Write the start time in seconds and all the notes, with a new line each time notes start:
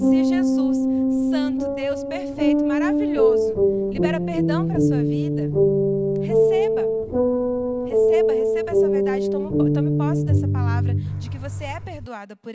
0.00 C4
1.58 C#4
2.38 D4
3.15 A3
3.55 G3
3.98 F3
4.33 E3
4.73 D3
5.53 G3
6.28 A3
7.12 B3
7.90 A3
8.71 G3
9.50 D3
10.27 G2